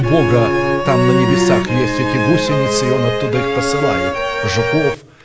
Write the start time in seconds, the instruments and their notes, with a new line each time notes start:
0.00 cello C#3, viola F4, violin C#5 G#5
0.84 cello F#3, viola F#4, violin A#5
1.25 viola F4
1.65 cello G#3, viola D#4, violin C5 G#5
2.47 viola G#4, violin D#5
3.32 cello C#4, violin C#5 F5
4.12 cello A#3, viola A#4, violin G5